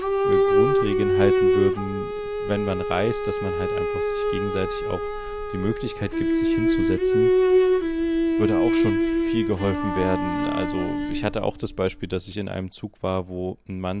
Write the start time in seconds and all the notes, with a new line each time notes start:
0.00 G4
0.87 F#4
1.75 G#4
6.12 E4
6.97 F#4
7.81 E4
9.58 D4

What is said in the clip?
äh, Grundregeln halten würden, wenn man reist, dass man halt einfach sich gegenseitig auch die Möglichkeit gibt, sich hinzusetzen, würde auch schon viel geholfen werden. Also ich hatte auch das Beispiel, dass ich in einem Zug war, wo ein Mann